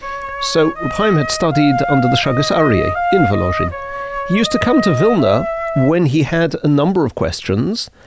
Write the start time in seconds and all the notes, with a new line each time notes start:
0.01 C#5
0.74 D#5
1.49 F5
2.23 D#5
2.95 F5
3.32 D#5
3.70 C#5
4.42 D#5
5.17 E5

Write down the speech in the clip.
so Reb Chaim had studied under the Shagas Aryeh in Volozhin. He used to come to Vilna when he had a number of questions